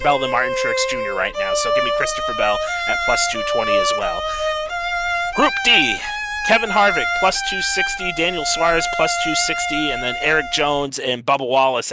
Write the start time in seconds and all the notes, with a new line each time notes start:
0.00 C5
1.33 D5
2.00 D#5
2.67 F5
3.33 D5
4.01 D#5
4.69 F5
5.32 G5
6.01 G#5
6.65 F5
7.34 G5
7.98 F5